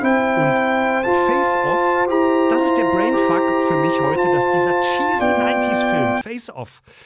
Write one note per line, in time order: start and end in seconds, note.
0.00 1.04 C4
0.00 1.03 E4
0.00 5.18 C5
0.00 1.03 G5
1.03 2.07 F4
1.03 2.09 F4
1.03 2.06 A5
2.07 4.14 E4
2.07 2.58 G4
2.07 4.17 A#5
2.58 3.10 F4
3.12 4.16 G4
4.14 5.18 F4
4.14 6.21 F4
4.14 5.20 A5
5.18 6.21 B3
5.18 6.21 D5
5.18 6.21 G5